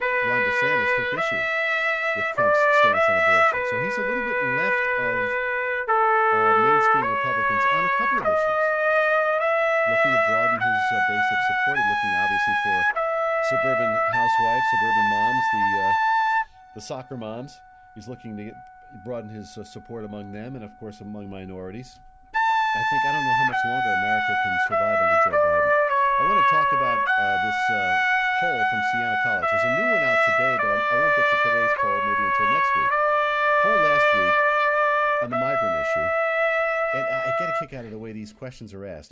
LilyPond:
\new Staff \with { instrumentName = "trumpet" } { \time 4/4 \tempo 4 = 51 b'4 e''4 d''8 e''8 b'4~ | b'4 a'4 cis''4 dis''4 | e''4 fis''4 gis''4 e''4 | a''2 fis''2~ |
fis''2. a''4 | fis''4 e''8 d''8 cis''4 fis''4~ | fis''4 e''4 d''4 cis''4 | d''2 e''2 | }